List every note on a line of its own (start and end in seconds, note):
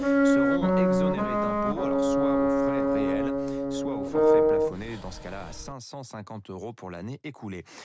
0.00 0.59 C#4
0.61 1.16 F#3
1.16 1.74 G#3
1.75 4.10 C#3
4.11 4.70 D#3